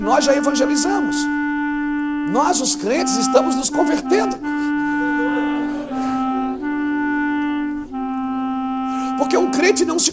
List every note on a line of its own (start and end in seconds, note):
0.00 2.91 D4
2.92 3.65 C4
3.68 4.00 D4
4.00 4.37 C4
4.40 5.86 D4
5.86 6.58 C4
6.58 7.86 D4
7.89 10.06 C4